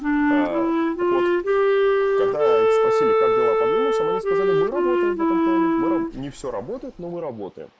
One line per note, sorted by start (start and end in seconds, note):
0.00 0.47 D4
0.49 0.95 E4
0.95 1.42 F4
1.43 2.36 G4
2.36 4.22 A4
4.22 4.69 G4
4.71 5.15 F4
5.15 6.09 E4